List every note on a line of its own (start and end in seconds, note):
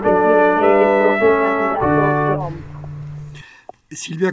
0.00 0.60 F#3
0.00 1.19 D4
0.00 0.59 A4
0.00 0.61 D5
0.59 1.19 G3
0.59 1.18 B4
0.59 1.80 E5
1.19 1.81 A3
1.19 1.78 C#4
1.19 2.39 A4
1.80 2.41 D3
1.80 2.39 F#4
1.80 2.39 D5